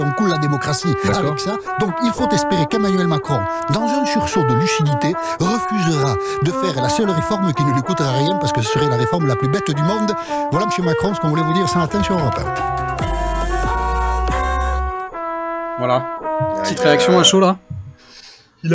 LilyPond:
\new Staff \with { instrumentName = "trombone" } { \time 4/4 \tempo 4 = 111 fis'4. g'4. fis'8 e'8 | d'4 g'4 e'4 d'4 | a'4 d'8 e'8 fis'4 g'4 | c'8 d'8 e'4 f'8 e'8 d'4 |
a'4 g'4 e'4 d'8 f'8 | ais'8 e'8 f'4 e'4 fis'4 | e'4 fis'2. | e'2 dis'4 b4 | }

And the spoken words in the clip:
on coule la démocratie avec ça. Donc, il faut espérer qu'Emmanuel Macron, dans un sursaut de lucidité, refusera de faire la seule réforme qui ne lui coûtera rien, parce que ce serait la réforme la plus bête du monde. Voilà, M. Macron, ce qu'on voulait vous dire ce matin sur Europe Voilà. Ah, Petite réaction à chaud, là? Il